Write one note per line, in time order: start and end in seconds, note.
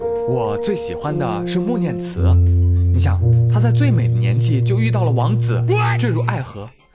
0.00 1.07 A#3
1.08 2.15 F3
2.15 3.20 F2
3.20 6.41 A#2